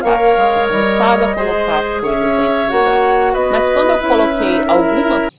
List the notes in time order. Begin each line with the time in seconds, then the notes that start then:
0.00 A#3 A#4 C#5 F5
0.37 G#3
0.70 G3 D#5
1.36 G#3 G#4 C5
2.02 C#4 C#5 E5
2.68 A#3 F#4 F#5
3.33 B3 B4 D#5
3.99 C#4 E4 E5
4.34 D#4
4.66 E4 A#4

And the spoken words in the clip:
caixas. Tinha começado a colocar as coisas dentro do lugar. Mas quando eu coloquei algumas